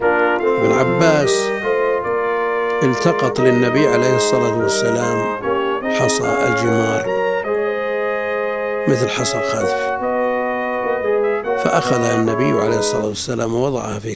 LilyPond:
<<
  \new Staff \with { instrumentName = "trumpet" } { \time 4/4 \tempo 4 = 147 ais'4 f''2 dis''4~ | dis''4 d''2.~ | d''16 dis''4 c''2 ais'8.~ | ais'16 c''4 cis''4 dis''4 f''8.~ |
f''16 fis''4 ais''4 dis''4.~ dis''16~ | dis''2~ dis''8 e''4 fis''8~ | fis''8 dis''2. e''8 | fis''4 dis''4 cis''4 b'4 | }
  \new Staff \with { instrumentName = "horn" } { \time 4/4 f'4. g'8 a'4 ais'4 | c''4 ais'2.~ | ais'4~ ais'16 gis'2 ais'8.~ | ais'16 gis'4 g'4 gis'4.~ gis'16~ |
gis'16 cis''2 c''16 cis''16 c''4~ c''16~ | c''2~ c''8 cis''4.~ | cis''8 b'2.~ b'8 | cis''4 b'4 gis'2 | }
  \new Staff \with { instrumentName = "trombone" } { \time 4/4 d'4 c'2 g'4 | f'1~ | f'16 dis'2.~ dis'8.~ | dis'4~ dis'16 cis'4 dis'4 cis'8.~ |
cis'4~ cis'16 ais'4 gis'4.~ gis'16~ | gis'2.~ gis'8 fis'8~ | fis'2. gis'4 | fis'2 e'4 dis'4 | }
  \new Staff \with { instrumentName = "tuba" } { \time 4/4 ais4 a4 f4 g4 | a4 ais2~ ais16 gis8.~ | gis16 g4 gis2 g8.~ | g16 gis4 ais4 c'4 cis'8.~ |
cis'16 ais4 fis4 gis4.~ gis16~ | gis2~ gis8 cis'4 ais8~ | ais8 b2 ais8 gis4 | ais4 b4 cis'4 gis4 | }
>>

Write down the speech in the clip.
ابن عباس التقط للنبي عليه الصلاة والسلام حصى الجمار مثل حصى الخذف. فأخذها النبي عليه الصلاة والسلام ووضعها في